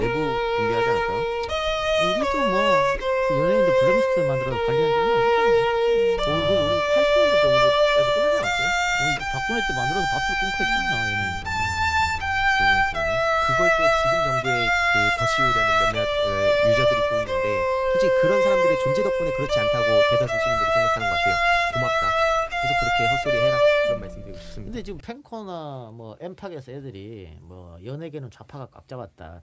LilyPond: \new Staff \with { instrumentName = "violin" } { \time 4/4 \tempo 4 = 80 ais'2 dis''4 cis''4 | c''2 ais'2~ | ais'16 d''2. f''8.~ | f''16 g''2. a''8.~ |
a''16 g''4 e''2 f''8.~ | f''16 e''4 d''4.~ d''16 c''4~ | c''2 d''4 e''4 | f''4 e''4 f''4 d''4 | }